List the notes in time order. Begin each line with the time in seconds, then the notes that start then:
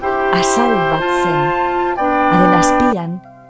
0.00 E4 G4 C5 G5
0.98 F4 A5
1.95 B3 D4 D5 G5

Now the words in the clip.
asal bat zen, haren azpian